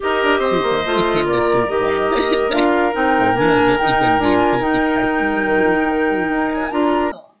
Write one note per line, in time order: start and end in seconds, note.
0.00 0.22 D#4
0.00 0.81 G4
0.00 0.39 A#4
0.00 1.27 D#5
0.22 0.39 D4
0.39 0.60 C4
0.39 1.23 C5
0.62 0.83 A#3
0.85 1.25 A3
0.85 1.67 F4
1.25 1.67 A#3
1.25 7.12 A#4
1.25 1.69 D5
1.67 2.50 D#3
1.67 2.51 G4
1.67 2.51 D#5
2.50 2.92 D4
2.50 2.92 F4
2.50 2.93 F5
2.92 3.34 C4
2.92 3.34 D#4
2.92 3.36 G5
3.34 3.76 A#3
3.34 3.78 D4
3.34 3.78 G#5
3.78 4.21 D#4
3.78 4.18 D#4
3.78 4.20 G5
4.18 4.59 D4
4.18 4.60 F4
4.18 4.62 G#5
4.59 5.43 D#4
4.59 6.70 D#4
4.59 6.50 G5
5.45 6.28 D#3
6.28 6.70 D#4
6.50 6.71 G#5
6.70 7.12 D4
6.70 7.12 F4
6.70 7.12 A#5